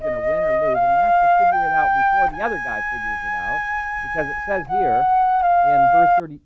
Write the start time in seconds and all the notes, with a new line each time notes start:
0.00 D#5
0.74 F5
1.51 G5
2.32 G#5
4.66 F#5
5.42 F5